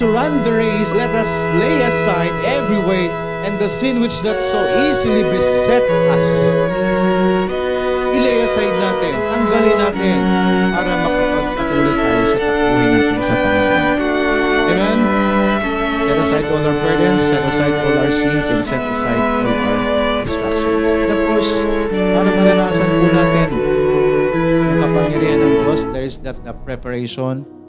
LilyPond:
<<
  \new Staff \with { instrumentName = "violin" } { \time 4/4 \tempo 4 = 74 e''1~ | e''4~ e''16 fis''4 dis''4 cis''8.~ | cis''4~ cis''16 dis''2 e''8.~ | e''16 fis''2 e''4 fis''8.~ |
fis''16 g''4 fis''4 e''4.~ e''16~ | e''16 fis''2~ fis''8. e''4 | d''4 cis''2 d''4 | cis''4 b'2 a'4 | }
  \new Staff \with { instrumentName = "violin" } { \time 4/4 b'1~ | b'4~ b'16 cis''4 b'4.~ b'16~ | b'16 ais'4 b'2~ b'8.~ | b'16 ais'4 b'4. a'4~ a'16~ |
a'16 b'4 fis'4 b'4 a'8.~ | a'2. b'4~ | b'4 a'2.~ | a'2~ a'8 gis'8 e'4 | }
  \new Staff \with { instrumentName = "viola" } { \time 4/4 gis'1~ | gis'4~ gis'16 fis'2 gis'8.~ | gis'16 fis'2. gis'8.~ | gis'16 cis'4 d'4 e'4 d'8.~ |
d'2.~ d'16 cis'8.~ | cis'16 d'2~ d'8. b4~ | b4 e'2 d'4 | e'4 fis'4 e'8. d'16 cis'4 | }
  \new Staff \with { instrumentName = "cello" } { \time 4/4 e1~ | e4~ e16 ais4 b4 e8.~ | e16 fis4 b4 ais4 gis8.~ | gis16 fis4 b4 cis'4 d'8.~ |
d'16 b4 a4 g4 a8.~ | a16 d2 d'8. gis4~ | gis4 a4 gis4 fis4 | e4 d4 e4 a,4 | }
>>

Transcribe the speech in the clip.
to run the race, let us lay aside every weight and the sin which doth so easily beset us. Ilay aside natin, tanggalin natin para makapagpatuloy tayo sa takbuhin natin sa Panginoon. Amen? Set aside all our burdens, set aside all our sins, and set aside all our distractions. And of course, para maranasan po natin yung kapangyarihan ng Diyos, there is that the preparation.